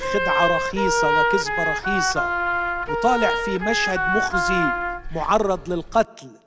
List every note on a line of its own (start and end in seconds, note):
0.00 0.71 C5
0.75 1.44 A#4
1.44 1.80 G#4
1.83 2.14 F#4
2.14 2.86 F4
2.87 3.58 A#4
3.60 3.94 G#4
3.94 4.30 F#4
4.31 5.02 F4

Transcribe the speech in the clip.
خدعة رخيصة وكذبه رخيصة وطالع في مشهد مخزي معرض للقتل